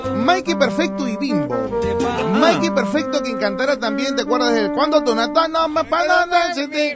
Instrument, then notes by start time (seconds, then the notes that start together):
bassoon
0.00 C4
0.45 G3
1.26 D4
1.50 C4
1.69 A#3
2.12 A3
2.55 G3
2.96 C4
3.81 C#4
4.24 D4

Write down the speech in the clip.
Mikey Perfecto y Bimbo. Ajá. Mikey Perfecto, quien cantara también, ¿te acuerdas del Cuando Tonata no me de?